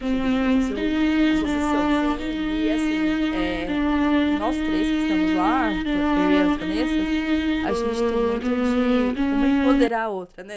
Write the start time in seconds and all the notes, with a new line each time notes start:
0.01 C4
0.76 D#4
1.45 D4
2.18 D#4
3.68 D4
4.40 D#4
5.85 D4
6.59 D#4
7.68 A#3
8.41 B3
9.15 C#4